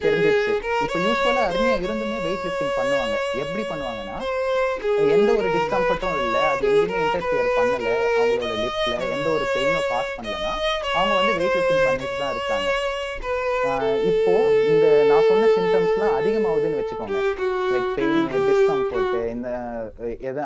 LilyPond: \new Staff \with { instrumentName = "violin" } { \time 4/4 \tempo 4 = 100 gis'4 ais'8 cis''4 c''8 cis''4~ | cis''2. c''4 | gis'4 ais'8 b'8 cis''4 gis'8 ais'8 | b'4 ais'4 dis''4 cis''4~ |
cis''4 dis''4 cis''4 c''4 | cis''2 b'4 a'4~ | a'1~ | a'8 g'8 fis'4 e'8 g'4 fis'8 | }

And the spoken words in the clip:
தெரிஞ்சிருச்சு. இப்போ யூஸ்வலா அர்னியா இருந்துமே வெயிட் லிஃப்டிங் பண்ணுவாங்க. எப்படி பண்ணுவாங்கன்னா எந்த ஒரு டிஸ்கம்ஃபர்ட்டும் இல்ல. அது எங்கேயுமே இன்டர்ஃபியர் பண்ணல. அவங்களோட லிஃப்ட்ல எந்த ஒரு பெயினும் காஸ் பண்ணலன்னா அவங்க வந்து வெயிட் லிஃப்டிங் பண்ணிட்டு தான் இருக்காங்க. இப்போ இந்த நான் சொன்ன சிம்டம்ஸ்லாம் அதிகமாகுதுன்னு வச்சுக்கோங்க. லைக் பெயின் டிஸ்கம்ஃபர்ட் இந்த எது